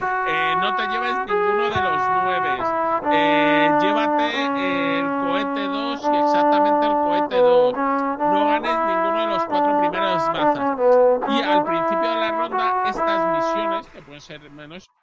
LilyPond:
\new Staff \with { instrumentName = "trombone" } { \time 4/4 \tempo 4 = 139 fis'2. gis'4 | fis'2 e'4 d'4~ | d'2 cis'2~ | cis'2 d'2~ |
d'4 b4 cis'4 d'4 | e'2 d'4 e'4 | d'8 cis'8 b4 cis'8 d'8 e'4~ | e'4 fis'4 e'2 | }